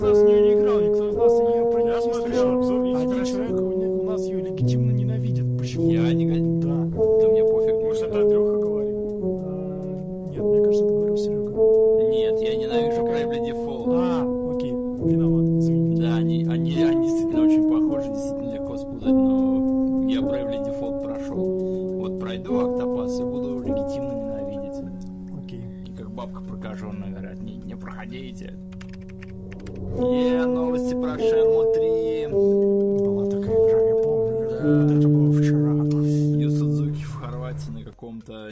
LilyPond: \new Staff \with { instrumentName = "tuba" } { \time 4/4 \tempo 4 = 52 gis4 ais4 b4 fis4 | b,4 e4 a4 gis4 | fis4 gis4 a4 ais4 | b4 e4. e'8 dis'8 cis'8~ |
cis'8 c'4 cis'4 fis4 b8~ | b8 cis'4 fis2~ fis8~ | fis2 b4 a4 | g4 a4 d2 | }